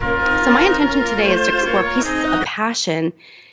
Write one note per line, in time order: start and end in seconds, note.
0.00 0.20 A#3
0.00 0.21 C#4
0.00 0.81 F4
0.00 1.22 A#4
0.20 0.40 C4
0.20 0.42 D#4
0.42 0.60 C#4
0.42 0.62 F4
0.60 0.81 C4
0.60 0.82 D#4
0.82 1.02 C#4
0.82 2.01 F4
0.82 1.23 A#4
1.02 1.20 A#3
1.20 1.61 A3
1.20 1.63 C5
1.20 1.85 C5
1.64 2.02 A#3
1.64 2.05 C#5
1.85 2.04 A#4
2.01 2.43 C4
2.01 2.42 D#4
2.01 2.24 G#4
2.01 2.44 D#5
2.26 2.44 F#4